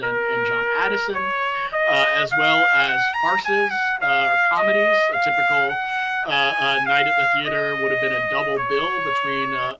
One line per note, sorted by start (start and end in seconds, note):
0.02 1.13 A#4
1.13 1.70 C#5
1.71 2.29 D#5
2.30 2.87 F5
2.87 3.13 F#5
3.13 3.42 A#5
3.43 3.70 G#5
3.70 3.99 F#5
4.01 4.57 F5
4.57 5.12 D#5
5.12 5.69 F5
5.69 6.26 F#5
6.30 6.85 G#5
6.85 7.43 F5
7.44 8.56 D#5
8.56 9.71 C#5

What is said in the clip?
and, and John Addison, uh, as well as farces uh, or comedies. A typical uh, night at the theater would have been a double bill between uh,